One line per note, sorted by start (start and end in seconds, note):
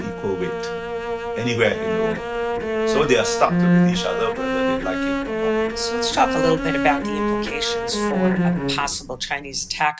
0.00 1.71 A#3
1.71 2.16 A3
2.16 2.60 A#3
2.61 3.04 A3
3.04 3.48 A#3
3.49 3.93 F3
3.94 4.36 A#3
4.36 4.80 C4
4.82 5.26 C#4
5.26 5.70 A3
5.70 6.14 A#3
6.15 6.58 C4
6.58 7.01 C#4
7.01 7.45 G#3
7.49 7.92 A#3
7.92 8.14 G#3
8.14 8.36 F#3
8.37 8.56 F3
8.56 8.78 C#3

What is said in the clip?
equal weight anywhere in the world. So they are stuck with each other whether they like it or not. So let's talk a little bit about the implications for a possible Chinese attack